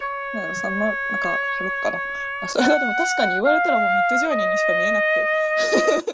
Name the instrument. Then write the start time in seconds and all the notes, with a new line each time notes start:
trumpet
0.00 C#5
2.57 F#5
3.44 F5
4.29 D#5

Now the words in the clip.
なんかサマー、なんか、貼ろっかな。あそれがでも確かに言われたらもうミッドジャーニーにしか見えなくて、っ